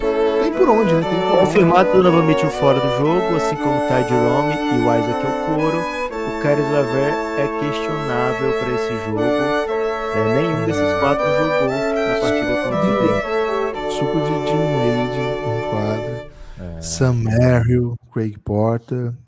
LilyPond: <<
  \new Staff \with { instrumentName = "violin" } { \time 4/4 \tempo 4 = 118 a'4 b'4 d''4 b'4 | cis''4 d''4 e''4 fis''4~ | fis''2. gis''4 | a''2. e''4~ |
e''2 fis''4 e''4~ | e''4 fis''4 g''4 a''8 g''8 | fis''4 e''2 d''4~ | d''1 | }
  \new Staff \with { instrumentName = "flute" } { \time 4/4 e'2 a'4 b4 | fis'2 a'2~ | a'2. b'4 | cis''1~ |
cis''2 d''4 cis''4~ | cis''4 d''2 e''4~ | e''8 d''4. cis''4 a'4~ | a'1 | }
  \new Staff \with { instrumentName = "horn" } { \time 4/4 cis'4 b4 fis'4 e'8 d'8 | cis'4 b4 cis'4 d'4~ | d'1 | e'1 |
a'1~ | a'2 b'4 a'4~ | a'8 b'16 c''16 b'4 a'8 g'8 fis'4~ | fis'1 | }
  \new Staff \with { instrumentName = "bassoon" } { \time 4/4 a4 gis4 fis4 gis4 | ais4 b4 a4 d'4 | d4 d'4 c'4 b4 | a1~ |
a2 d'4 a4~ | a4 d'8 cis'8 b4 cis'4 | d'4 g4 a4 d4~ | d1 | }
>>